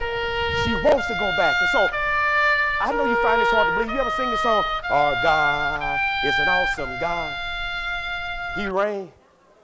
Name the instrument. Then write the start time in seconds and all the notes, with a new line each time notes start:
oboe
0.00 A#4
0.97 F5
1.91 D5
2.89 A#4
3.87 D#5
4.82 F5
5.80 G5
6.77 F5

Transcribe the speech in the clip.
She wants to go back. And so I know you find this hard to believe. You ever sing this song? Our God is an awesome God. He reigns.